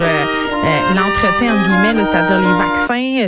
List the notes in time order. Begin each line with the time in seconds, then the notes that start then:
0.00 D#4 G4 A#4 D#5
0.46 D4 F4 A#5
0.70 C5
0.94 G3 G4 D5
1.45 C4 D#5 G#5
1.68 D4 F4 F5
1.92 D#4 A#4 G5
2.42 D4 F4 F5